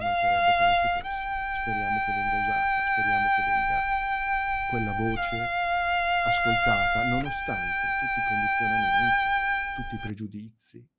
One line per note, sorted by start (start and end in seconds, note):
0.00 1.03 F5
1.03 5.16 G5
5.16 7.23 F5
7.24 10.09 G5